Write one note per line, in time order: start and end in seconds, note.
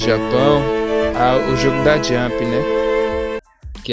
0.00 0.54 A2
0.00 3.39 E4
0.00 1.11 A4
0.00 0.83 C#5
0.55 1.12 A3
0.86 1.14 D5
1.11 2.25 G#3
1.11 2.25 B4
1.11 2.27 E5
2.27 3.39 A3
2.27 3.39 A4
2.27 3.39 C5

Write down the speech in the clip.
Japão, a- o jogo da Jump, né? Que